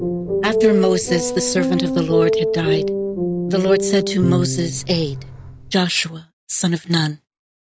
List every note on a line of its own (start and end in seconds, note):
0.00 0.26 F3
0.28 0.50 G3
0.50 1.03 A3
1.07 1.56 B3
1.56 2.08 C4
2.09 2.61 A3
2.63 3.16 G3
3.16 3.65 F3
3.65 4.17 G3
4.21 4.73 C3